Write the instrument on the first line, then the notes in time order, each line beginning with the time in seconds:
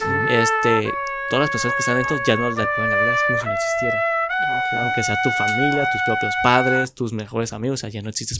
trumpet
0.00 A4
0.85 C#5
2.56 D5
3.45 E5
4.29 F#5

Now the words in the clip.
este, todas las personas que están dentro ya no la pueden hablar, es como si no existiera. Aunque sea tu familia, tus propios padres, tus mejores amigos, o sea, ya no existes